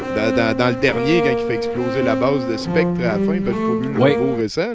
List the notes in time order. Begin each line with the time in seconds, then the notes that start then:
0.00 C4
0.90 A#3
1.76 C4
2.65 F3
3.08 G3
3.51 A3
3.98 A#3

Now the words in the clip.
dans, dans- dans le dernier, quand il fait exploser la base de Spectre à la fin, ben, j'ai pas vu le Ouais. nouveau récent.